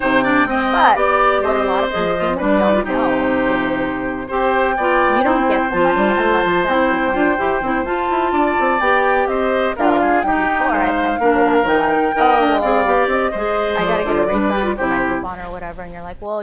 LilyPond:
<<
  \new Staff \with { instrumentName = "flute" } { \time 4/4 \tempo 4 = 126 g''2 d''4 dis''8 d''8 | dis''4 d''4 c''2~ | c''4 g''2. | a''2 g''2~ |
g''8 a''2 g''4 dis''8~ | dis''8 f''4 g''4 f''4.~ | f''8 g''2 f''4 dis''8~ | dis''4 d''2 c''4 | }
  \new Staff \with { instrumentName = "oboe" } { \time 4/4 c''8 d''8 dis''4 d''4 c''4~ | c''4 b'4 g'2~ | g'4 c''4 d''4 c''4~ | c''1~ |
c''4. d''2 c''8~ | c''8 ais'8 gis'8 g'4 c''4 ais'8~ | ais'4. dis''4 d''4. | c''2 b'4 g'4 | }
  \new Staff \with { instrumentName = "clarinet" } { \time 4/4 dis'8 d'8 c'4 g'2 | gis'8 f'8 d'8 dis'16 f'16 dis'2~ | dis'4 g'4 f'4 e'4 | f'2 e'4 f'8 g'8 |
e'8 f'2 g'4.~ | g'8 f'4 dis'2 d'8~ | d'8 dis'4 ais'4 gis'8 g'4 | gis'4. f'8 d'8 g'16 f'16 e'4 | }
  \new Staff \with { instrumentName = "bassoon" } { \time 4/4 c4 c'4 b4 c'4 | f4 g4 c2~ | c4 c'4 b4 c'4 | f8 g8 a8 f8 c'4 d'8 e'8 |
c'8 f'8 e'8 d'8 c'8 b4 c'8~ | c'8 d'4 dis'4 gis4 ais8~ | ais8 dis4 dis'8 d'8 c'8 b8 c'8 | gis4 f8 d8 g4 c4 | }
>>